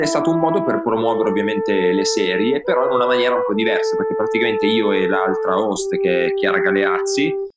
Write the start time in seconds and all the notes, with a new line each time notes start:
0.00 E4
0.89 A4
2.64 B4
3.52 A4
5.74 G4